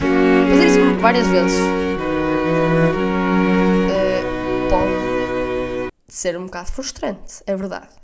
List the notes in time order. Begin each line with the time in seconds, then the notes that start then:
0.00 F#3 A#3 C#4 F#4
0.45 B3 G#4
0.98 C#4 F#4 A#4
1.96 D#3 D#4 B4
2.45 E3
2.92 F#3 C#4 A#4
3.92 B2 D#4 B4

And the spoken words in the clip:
Fazer isso várias vezes uh, pode ser um bocado frustrante, é verdade.